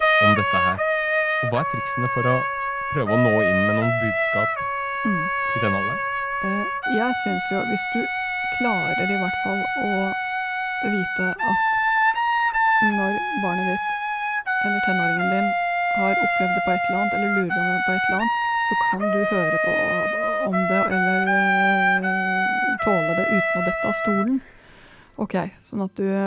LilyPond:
\new Staff \with { instrumentName = "trumpet" } { \time 4/4 \tempo 4 = 79 dis''8 cis''8 dis''4 cis''2 | dis''4 e''4 cis''2~ | cis''4 fis''2.~ | fis''2. a''4 |
ais''8 a''8 gis''2 fis''4 | f''2. fis''4 | ais''4 dis''2 e''8 fis''8 | g''4 fis''4 e''2 | }